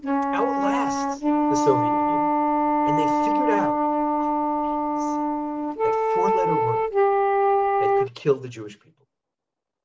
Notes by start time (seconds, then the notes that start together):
0.00 C#4
1.17 D4
5.76 A4
6.90 G4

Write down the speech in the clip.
outlasts the Soviet Union. And they figured out oh, that four letter word that could kill the Jewish people.